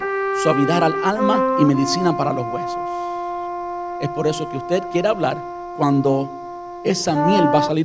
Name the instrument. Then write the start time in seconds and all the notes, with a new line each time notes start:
trombone
0.00 G4
1.15 C4
1.72 F4
7.13 D4